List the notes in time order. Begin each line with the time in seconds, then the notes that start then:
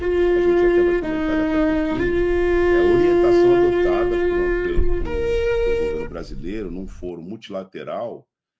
0.00 F4
1.02 D#4
1.99 F4
5.05 A#4